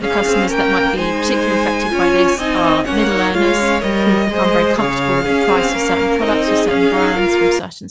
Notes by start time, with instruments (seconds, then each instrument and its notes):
0.00 cello C#4, viola C#4, violin G#4 F5
0.26 cello C4
0.47 cello A#3, violin A#4 G5
0.93 cello G#3, viola D#4, violin C5 G#5
1.89 cello C#4, viola F4, violin C#5
2.37 cello C4, viola D#4, violin D#5
2.84 cello A#3, viola C#4, violin C#5 F#5
3.09 viola D#4
3.32 cello G#3, viola F4, violin F5
3.59 viola C#4
3.80 cello G3, viola A#4, violin D#5
4.28 cello G#3, viola G#4, violin C5
4.76 cello C#3, violin C#5 F5
5.23 cello C#4, viola C#4, violin G#4
5.49 cello C4
5.72 cello A#3, violin A#4
6.19 cello C4, viola D#4, violin D#5
6.45 violin G#4
6.67 viola C#4, cello C#4, violin F5
6.90 viola D#4
7.14 cello A#3, viola F4, violin A#4